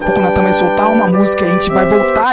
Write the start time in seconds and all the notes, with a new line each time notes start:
0.00 G3 D4 B4 G5
1.12 G4 D5
1.69 C4 C5 E5
1.96 B3